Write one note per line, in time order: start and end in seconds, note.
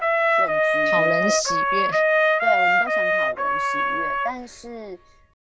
0.00 0.47 E5
0.47 1.44 D#5
1.45 1.91 C#5
1.91 2.40 D#5
2.40 2.86 F5
2.86 3.34 D#5
3.37 4.33 C#5